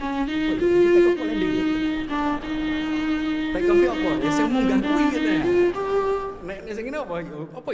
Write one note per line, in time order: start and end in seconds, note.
0.00 0.28 C#4
0.28 0.58 D#4
0.60 1.16 F4
1.16 2.07 D#4
2.09 2.39 D4
2.43 3.60 D#4
3.60 3.90 F4
3.90 4.21 D#4
4.21 4.50 D4
4.50 4.81 C4
4.83 5.13 D4
5.13 5.43 D#4
5.43 5.73 F4
5.74 6.35 G4